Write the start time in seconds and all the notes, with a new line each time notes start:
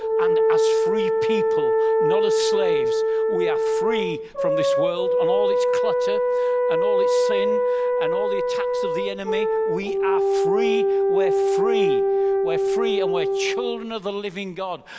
0.00 A4
4.35 C#5
4.95 B4
9.24 A4
9.85 G4